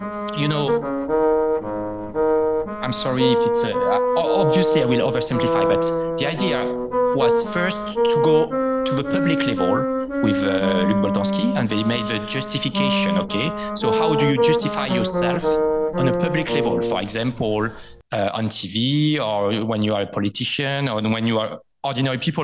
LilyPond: \new Staff \with { instrumentName = "bassoon" } { \time 4/4 \tempo 4 = 113 gis4~ gis16 ais16 cis8 dis4 gis,4 | dis4 gis4 ais4 b4 | dis2 e2 | b,4 b8 ais8 gis4 ais4 |
c'4 cis'4 c'4 cis'4 | g2 gis2 | g4 gis4 a4 ais8 gis8 | fis8 f8 dis4 f4 ais,4 | }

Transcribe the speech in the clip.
you know, I'm sorry if it's uh, obviously I will oversimplify, but the idea was first to go to the public level with uh, Luc Boltanski, and they made the justification. Okay, so how do you justify yourself on a public level? For example, uh, on TV, or when you are a politician, or when you are ordinary people,